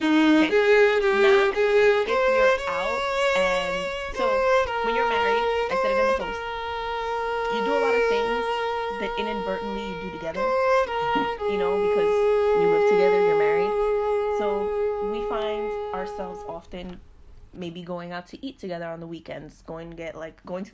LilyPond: \new Staff \with { instrumentName = "violin" } { \time 4/4 \tempo 4 = 116 dis'4 gis'4 g'4 gis'4 | c''4 cis''2. | c''4 ais'2 c''4 | ais'1~ |
ais'1 | c''4 ais'4 gis'2~ | gis'1~ | gis'1 | }